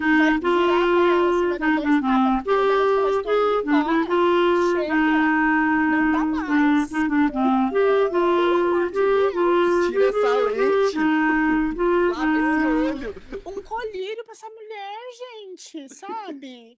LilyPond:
\new Staff \with { instrumentName = "clarinet" } { \time 4/4 \tempo 4 = 148 dis'4 f'2. | dis'8 d'8 c'4 g'2 | gis'4 d'8 e'8 f'2 | dis'1 |
d'4 dis'8 d'8 c'4 g'4 | f'2 g'4 f'4~ | f'8 g'8 gis'4 g'4 dis'4~ | dis'4 f'4 dis'2 | }